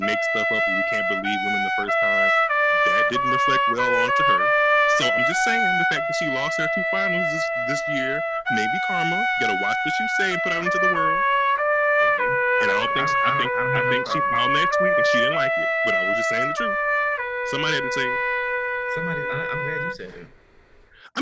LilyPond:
\new Staff \with { instrumentName = "trumpet" } { \time 4/4 \tempo 4 = 96 e''2 fis''4 e''4 | d''4 cis''4 b'8 cis''8 d''4 | e''8 fis''4 e''2~ e''8~ | e''4. fis''2~ fis''8~ |
fis''8 e''8 d''8 cis''4 d''4 b'8~ | b'8 cis''4 b'4 cis''4 d''8~ | d''8 e''2 d''4 b'8~ | b'1 | }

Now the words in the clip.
make stuff up and we can't believe women the first time. That didn't reflect well onto her. So I'm just saying the fact that she lost her two finals this this year, maybe karma. You Gotta watch what you say and put out into the world. Thank you. And I don't think I, think I, don't I, no think she found that tweet and she didn't like it. But I was just saying the truth. Somebody had to say it. Somebody, I, I'm glad you said it. I